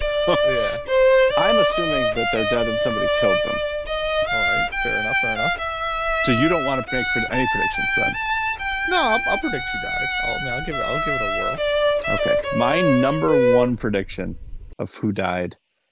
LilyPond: \new Staff \with { instrumentName = "violin" } { \time 4/4 \tempo 4 = 140 d''2 c''4 d''4 | dis''4 f''8 dis''8 d''2~ | d''4 dis''4 f''4 g''4~ | g''8 f''8 e''2. |
fis''4 a''4 g''4 a''4 | g''2 fis''2~ | fis''4 e''2 d''4 | e''8 d''8 cis''2 b'4 | }